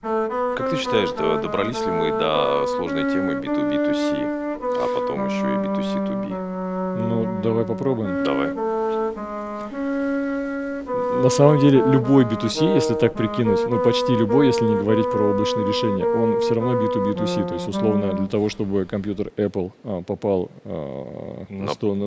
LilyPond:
\new Staff \with { instrumentName = "bassoon" } { \time 4/4 \tempo 4 = 105 a8 b8 c'8 b8 a8 gis8 a4 | b4 cis'4 d'2 | b4 g2 fis4~ | fis2 cis'4 a4 |
gis4 cis'2 b4~ | b8 a8 gis4 dis4 gis8 ais8 | b4 ais4 b2 | ais4 b4 f4 g4 | }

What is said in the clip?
Как ты считаешь, добрались ли мы до сложной темы B2B2C, а потом еще и B2C2B? Ну, давай попробуем. Давай. На самом деле любой B2C, если так прикинуть, ну почти любой, если не говорить про облачные решения, он все равно B2B2C. То есть условно для того, чтобы компьютер Apple а, попал а, на, На- стол, на-